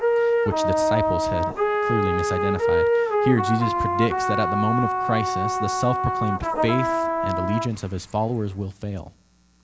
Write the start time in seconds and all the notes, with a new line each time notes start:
0.00 A#4
0.51 D#4
1.57 G#4
2.59 A#4
3.10 G#4
3.37 F#4
3.60 F4
4.10 F#4
6.41 E4
6.56 D#4
6.67 E4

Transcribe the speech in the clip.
which the disciples had clearly misidentified. Here, Jesus predicts that at the moment of crisis, the self proclaimed faith and allegiance of his followers will fail.